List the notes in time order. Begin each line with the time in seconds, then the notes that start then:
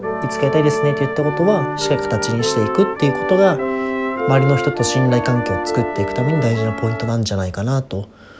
0.00 F#3 A3 A4 D5
1.17 D3 D4 F#4
1.77 G3 G4 A#4
2.38 A3 C4 F#4 A4
2.95 B3 D4 G4 D5
3.56 C4 E5
4.15 A3 F4 F5
4.73 A#3 D4 D5
5.08 E4 C#5
5.35 F4 D5
5.65 A3 E5
5.93 G3 A#4
6.52 A3 C#4 A4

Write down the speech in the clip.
ういつかやりたいですねって言ったことはしっかり形にしていくっていうことが周りの人と信頼関係を作っていくために大事なポイントなんじゃないかなと